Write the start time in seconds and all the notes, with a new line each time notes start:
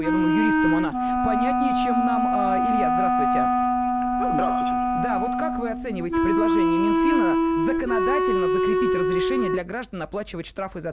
0.00 D#4
0.89 B3
6.09 E4
7.84 F#4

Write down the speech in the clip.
Я думаю, юристам она понятнее, чем нам. Илья, здравствуйте. Здравствуйте. Да, вот как вы оцениваете предложение Минфина законодательно закрепить разрешение для граждан оплачивать штрафы за